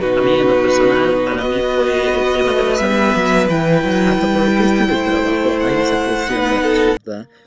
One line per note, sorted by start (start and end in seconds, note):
0.00 1.41 B2
0.00 1.40 D#4
0.00 1.38 F#4
0.00 1.37 B4
1.37 2.44 B3
1.37 2.79 F#4
1.37 4.87 B4
1.37 2.77 D#5
2.44 2.79 A3
2.77 3.14 G3
2.77 3.49 B3
2.77 3.47 E5
3.15 3.48 F#3
3.48 3.83 E3
3.48 6.27 E4
3.48 5.58 G5
3.83 4.18 F#3
4.18 4.88 G3
4.90 6.27 A3
4.90 6.28 C5
5.59 6.97 F#5
6.27 6.97 B3
6.27 6.97 D#4
6.27 6.63 B4
6.63 6.97 A4